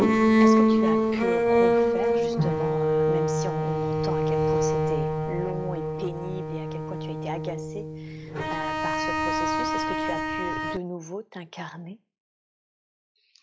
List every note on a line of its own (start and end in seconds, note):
0.00 1.19 A3
1.19 2.37 A#3
2.37 8.37 D#3
8.39 10.77 D#4